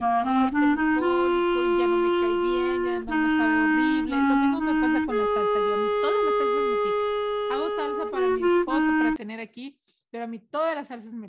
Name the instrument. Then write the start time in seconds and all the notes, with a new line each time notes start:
clarinet
0.00 A#3
0.24 C4
0.52 D4
0.75 D#4
1.00 F4
3.08 D#4
4.07 C#4
4.56 D#4
5.08 G#4
8.12 F#4
8.39 F4
8.66 D#4